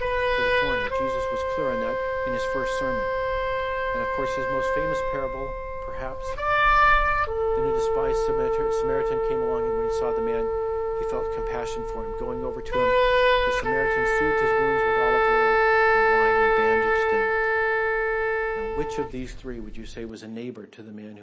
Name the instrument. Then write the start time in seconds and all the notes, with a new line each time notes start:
oboe
0.00 B4
0.90 C5
6.36 D5
7.27 A4
12.71 B4
13.64 A4